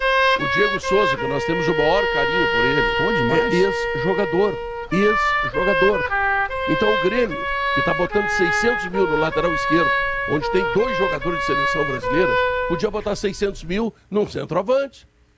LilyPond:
\new Staff \with { instrumentName = "oboe" } { \time 4/4 \tempo 4 = 150 c''4 cis''4 c''4 ais'4~ | ais'1~ | ais'1~ | ais'16 d''4. c''4 b'8 g'8.~ |
g'16 c''2 cis''4.~ cis''16~ | cis''16 gis'2 ais'4 cis''8.~ | cis''2 ais'4 c''4 | cis''2 b'2 | }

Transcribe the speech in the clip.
o Diego Souza, que nós temos o maior carinho por ele, Pô, demais. é ex-jogador. Ex-jogador. Então o Grêmio que está botando 600 mil no lateral esquerdo, onde tem dois jogadores de seleção brasileira, podia botar 600 mil num centroavante.